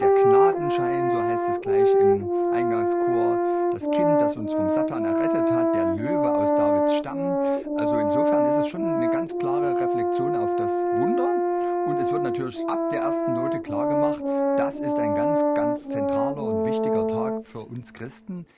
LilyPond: \new Staff \with { instrumentName = "horn" } { \time 4/4 \tempo 4 = 110 g'4 f'2 g'4 | f'2. d'4 | dis'4 e'2 d'4~ | d'4 cis'4 d'2 |
e'4 f'2.~ | f'2. e'4~ | e'4 d'4 cis'4 d'4~ | d'4 cis'4 a2 | }